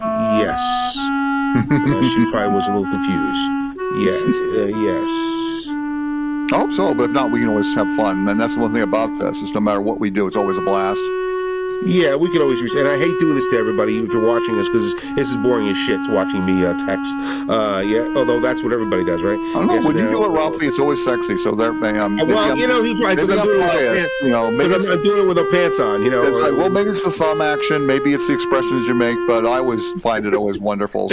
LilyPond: \new Staff \with { instrumentName = "clarinet" } { \time 4/4 \tempo 4 = 64 a8 b8 cis'8. d'16 e'8 b8 cis'4 | fis'4 e'4 d'2~ | d'2. fis'4~ | fis'4 f'8 fis'4. f'4 |
cis'2. dis'4 | e'2 f'4 dis'4~ | dis'4 c''4 ais'8 gis'8 g'4~ | g'4 gis'4 f'2 | }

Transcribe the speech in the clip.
Yes. Uh, she probably was a little confused. Yeah. Uh, yes. I hope so, but if not, we can always have fun. And that's the one thing about this is no matter what we do, it's always a blast. Yeah, we could always use, and I hate doing this to everybody if you're watching us because this is boring as shit watching me uh, text. Uh, yeah, although that's what everybody does, right? I don't know. Yes, when you do it, Ralphie, it's always sexy. So there, um, well, I'm- you know, he's right because I'm doing it without pants. You know, maybe I'm, I'm doing it with no pants on, you know. or- like, well, maybe it's the thumb action, maybe it's the expressions you make, but I always find it always wonderful.